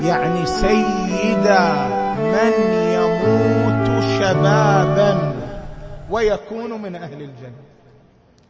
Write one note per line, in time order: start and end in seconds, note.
0.00 0.54 B3
0.00 3.21 D4
0.00 1.07 F#4
0.00 1.07 F#5
0.55 1.08 A3
1.08 2.15 G3
1.08 2.16 B4
1.08 1.61 E5
1.61 1.88 F#5
1.89 2.15 G5
2.15 3.23 A3
2.15 3.76 A4
2.15 4.29 E5
3.21 4.28 A2
3.21 4.28 C#4
3.76 4.30 G4
4.28 5.35 D3
4.28 5.37 A3
4.28 5.38 F#4
4.28 5.36 D5